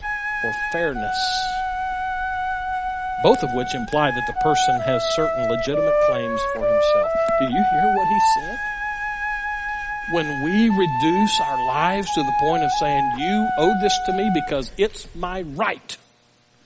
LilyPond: \new Staff \with { instrumentName = "flute" } { \time 4/4 \tempo 4 = 132 gis''2 fis''2~ | fis''1~ | fis''8 gis''4 fis''4 e''4.~ | e''8 d''4 cis''4 d''4 e''8~ |
e''8 fis''4 a''4 gis''4.~ | gis''2.~ gis''8 a''8~ | a''2~ a''8 gis''4 fis''8 | gis''4 fis''2. | }